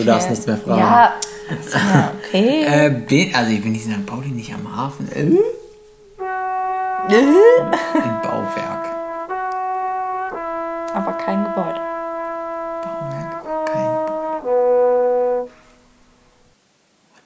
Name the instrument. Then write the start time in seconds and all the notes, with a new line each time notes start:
trombone
0.00 G#4
6.19 F#4
7.23 E4
9.29 F#4
10.34 E4
13.45 D#4
14.42 B3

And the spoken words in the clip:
Okay. darfst nichts mehr fragen. Ja, ja okay. Äh, bin, also ich bin nicht in St. Pauli, nicht am Hafen. Äh, ein Bauwerk. Aber kein Gebäude. Bauwerk, aber kein Gebäude. What